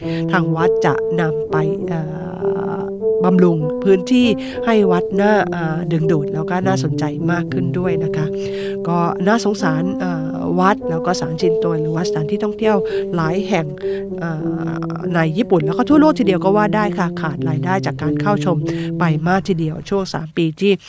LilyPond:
\new Staff \with { instrumentName = "tuba" } { \time 4/4 \tempo 4 = 100 e4 a4. g8 fis4 | g4 a4 b4 c'8 b8 | a8 g8 f4 g4 c8 d8 | e8 c8 g2. |
c'2 b4 a4 | gis4 a8 g8 fis4 g8 fis8 | e4 fis4 g8 f8 e4 | f4 c4 d4 e4 | }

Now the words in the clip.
ทางวัดจะนำไปบำรุงพื้นที่ให้วัดน่าดึงดูดแล้วก็น่าสนใจมากขึ้นด้วยนะคะก็น่าสงสารวัดแล้วก็สารชินโตหรือว่าสถานที่ท่องเที่ยวหลายแห่งในญี่ปุ่นแล้วก็ทั่วโลกทีเดียวก็ว่าได้ค่ะ ขาดรายได้จากการเข้าชม ไปมากทีเดียวช่วง 3 ปีที่